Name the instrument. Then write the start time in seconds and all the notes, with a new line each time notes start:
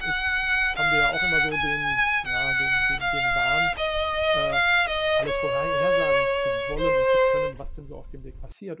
violin
0.00 F#5
0.75 F5
1.13 F#5
1.51 G#5
2.24 F#5
3.00 F5
3.77 D#5
4.52 F5
4.87 D#5
5.26 C#5
6.77 C5